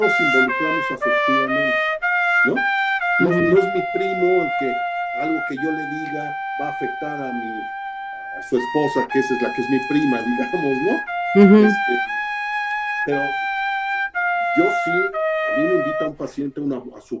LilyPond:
\new Staff \with { instrumentName = "trumpet" } { \time 4/4 \tempo 4 = 119 f''4 c''4 d''4 dis''4 | f''4 g''4 f''8 dis''8 f''4~ | f''2. g''4~ | g''1~ |
g''4 ais''4 gis''2~ | gis''2 f''4 g''4 | gis''2 g''2 | f''2 dis''2 | }